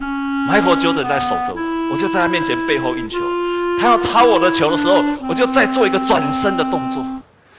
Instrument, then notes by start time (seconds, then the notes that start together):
clarinet
0.00 C#4
1.01 B3
1.53 E4
3.11 F4
4.14 E4
4.65 D4
5.20 C4